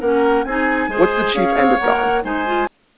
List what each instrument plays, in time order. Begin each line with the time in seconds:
0.00 bassoon A#3, clarinet C#4, oboe A#4, flute F#5
0.44 bassoon C4, clarinet D#4, oboe G#4, flute G#5
0.87 bassoon G#3, clarinet G#4, oboe C5
1.33 bassoon C#4, oboe C#5, flute F5
1.55 bassoon C4
1.77 bassoon A#3, clarinet A#4, flute F#5
2.22 bassoon G#3, clarinet D#4, oboe C5, flute G#5
2.45 clarinet F4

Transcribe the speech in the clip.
What's the chief end of God?